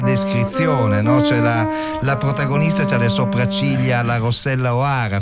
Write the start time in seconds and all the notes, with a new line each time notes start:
0.00 G3
0.51 C4
1.02 D4
1.53 D#4
2.05 G#3
2.51 G3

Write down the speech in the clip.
descrizione, no? C'è la, la protagonista ha le sopracciglia alla Rossella O'Hara,